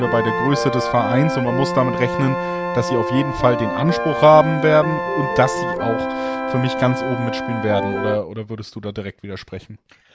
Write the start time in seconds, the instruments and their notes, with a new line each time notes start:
0.00 tuba F3, trombone F4, horn A4, trumpet A5
0.49 tuba A#3, horn D5, trumpet G5
0.96 tuba C4, trombone E4, horn C5
1.45 tuba F3, trombone F4, trumpet A5
2.88 tuba F4
3.12 tuba E4
3.38 tuba D4, horn D5
3.62 tuba C4
3.86 tuba A#3, trumpet G5
4.31 tuba C4, trombone E4, horn C5
4.79 tuba F3, trombone F4, trumpet A5
5.05 tuba G3
5.29 tuba A3
5.53 tuba F3
5.77 tuba C4, trombone E4, trumpet G5
7.67 tuba B3, trombone D4, horn G4
7.94 trombone E4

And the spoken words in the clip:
wir bei der Größe des Vereins und man muss damit rechnen, dass sie auf jeden Fall den Anspruch haben werden und dass sie auch für mich ganz oben mitspielen werden. Oder, oder würdest du da direkt widersprechen?